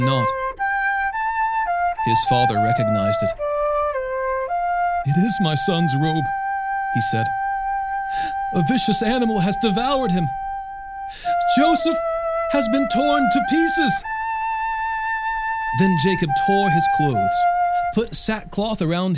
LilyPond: \new Staff \with { instrumentName = "flute" } { \time 4/4 \tempo 4 = 107 c''4 g''4 a''4 f''8 a''8 | g''8 f''8 e''4 d''4 c''4 | f''4 g''2.~ | g''1~ |
g''1 | f''4 e''2 f''4 | g''4 a''2.~ | a''4 g''4. f''4. | }